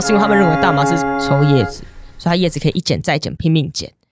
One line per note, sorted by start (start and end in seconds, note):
0.00 1.73 C#3
0.00 1.75 C#4
0.00 1.76 G#4
0.00 1.74 F5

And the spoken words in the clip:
是因为他们认为大麻是抽叶子，所以它叶子可以一剪再剪，拼命剪，